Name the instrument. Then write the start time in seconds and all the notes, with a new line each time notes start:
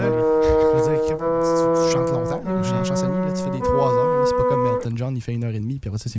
bassoon
0.00 D#3
1.18 E3
2.44 F#3
3.59 B3